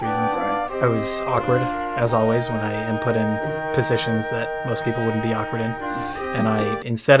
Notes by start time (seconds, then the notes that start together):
0.00 B3 D4 D5 G5
0.34 F5
0.68 C4 G4 C5 D#5
1.37 D4 F4 F5
1.72 A#4
2.06 D#4 G5
3.44 D#3
4.81 D#4
5.80 D4 F4
6.14 C4 G4 D#5
6.48 A#3 D5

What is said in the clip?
reasons. Right. I was awkward as always when I am put in positions that most people wouldn't be awkward in. And I instead